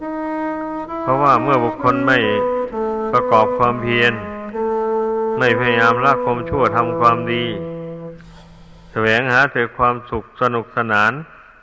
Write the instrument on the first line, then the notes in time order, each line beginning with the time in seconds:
bassoon
0.00 D#4
0.88 E4
1.31 D#4
1.78 C#4
2.20 B3
2.71 A3
3.13 B3
3.63 G#3
4.52 A3
5.42 B3
6.32 E3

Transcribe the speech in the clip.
เพราะว่าเมื่อบุคคลไม่ประกอบความเพียรไม่พยายามละความชั่วทำความดีแสวงหาแต่ความสุขสนุกสนาน